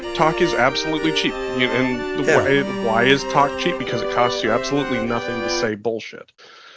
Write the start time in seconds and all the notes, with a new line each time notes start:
0.00 A#3 F4 D5 A#5
0.63 D#4 G4 A#4 G5
0.95 D4 A#5
1.26 C4 D#5 A5
1.89 D4 F#4 D5
2.22 A#5
2.52 G3 G4
3.17 C4 C5
3.79 B3 D5
4.42 C4 C5 E5
4.75 F#5
5.06 B3 D5 G5
5.38 F4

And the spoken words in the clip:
Talk is absolutely cheap. And the Yeah. why, why is talk cheap? Because it costs you absolutely nothing to say bullshit.